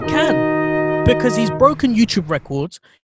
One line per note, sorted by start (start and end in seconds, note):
0.00 1.63 D#3
0.00 1.63 D#4
0.00 1.62 F#4
0.00 1.60 D#5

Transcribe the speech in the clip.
can. Because he's broken YouTube records.